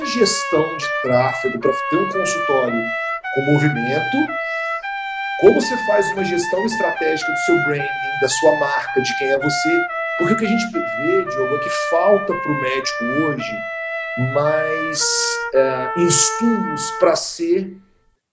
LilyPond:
\new Staff \with { instrumentName = "trumpet" } { \time 4/4 \tempo 4 = 112 cis''4. d''8 e''4 cis''4 | d''4 e''4 fis''4 g''4 | e''4 g''4. a''4 g''8 | a''16 ais''16 a''8 g''8 f''4 g''4 a''8~ |
a''8 g''4 f''4 e''4 f''8 | e''4 d''2 c''4 | d''4 e''2 d''4 | ais'4 a'2. | }